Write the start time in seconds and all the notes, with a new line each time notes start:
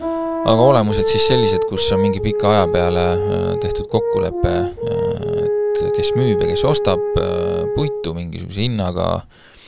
0.00 E4
0.86 A4
1.73 A#4
2.16 G#4
3.90 A#4
4.29 F4
4.77 A#4
5.18 G#4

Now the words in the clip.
aga olemuselt siis sellised, kus on mingi pika aja peale tehtud kokkulepe, et kes müüb ja kes ostab äh, puitu mingisuguse hinnaga